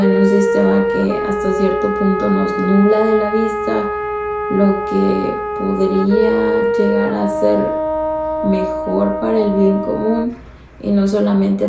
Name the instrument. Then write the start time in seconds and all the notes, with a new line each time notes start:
trombone
0.00 A#4
1.08 G#4
6.09 A#4
7.13 D#4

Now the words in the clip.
en un sistema que hasta cierto punto nos nubla de la vista lo que podría llegar a ser mejor para el bien común, y no solamente